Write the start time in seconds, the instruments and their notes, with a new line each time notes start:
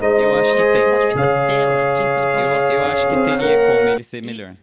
0.00 tuba G#3, trombone D#4, horn C5, trumpet D#5
0.57 trombone G#4
1.14 tuba C#3, horn C#5, trumpet F5
2.83 tuba C#4
3.12 tuba C4
3.39 tuba A#3, trombone A#4, trumpet F#5